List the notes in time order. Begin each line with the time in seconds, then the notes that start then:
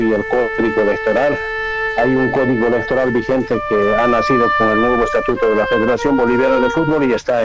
0.00 A4
3.52 D5
5.35 C5
5.97 A#4